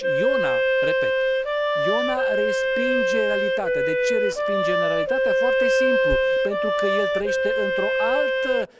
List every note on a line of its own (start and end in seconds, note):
0.00 1.45 C5
1.45 2.16 D5
2.16 3.60 C5
3.62 4.34 B4
4.35 5.07 D5
5.07 6.50 C5
6.50 7.22 D5
7.24 8.65 C5